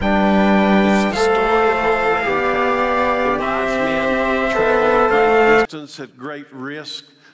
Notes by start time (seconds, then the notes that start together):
0.01 G3 D4 B4 G5
1.11 A3 A4 C5 F5
2.23 B3 G4 D5
3.39 C4 C5 E5
4.53 B3 A4
5.09 A3 F5